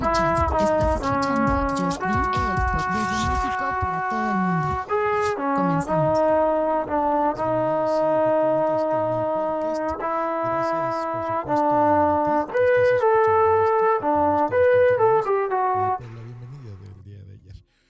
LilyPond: \new Staff \with { instrumentName = "trombone" } { \time 4/4 \tempo 4 = 120 e'4 dis'4 cis'2 | fis'1~ | fis'4.~ fis'16 gis'4 cis'4 dis'16~ | dis'4.~ dis'16 d'4 dis'4~ dis'16~ |
dis'1 | e'2. d'4~ | d'4 b'4 a'2 | d'4 b'4 a'8 g'8 fis'4 | }